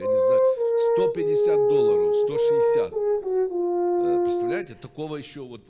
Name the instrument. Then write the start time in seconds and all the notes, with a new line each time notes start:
horn
0.00 C5
0.56 A#4
1.14 G#4
2.31 A#4
2.92 G#4
3.22 F#4
3.49 F4